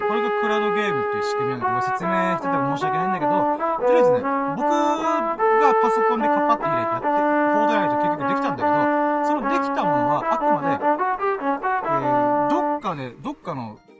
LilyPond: \new Staff \with { instrumentName = "trombone" } { \time 4/4 \tempo 4 = 150 gis'1 | fis'4 e'4 cis'4 fis'4 | d'4 e'8 b4 cis'4 d'8~ | d'8 e'4 a'2 d'8~ |
d'8 e'4 d'2~ d'8~ | d'8 cis'4 d'2 cis'8~ | cis'8 d'4 e'8 d'8 cis'8 d'8 fis'8 | g'8 cis'8 fis'8 e'8 d'2 | }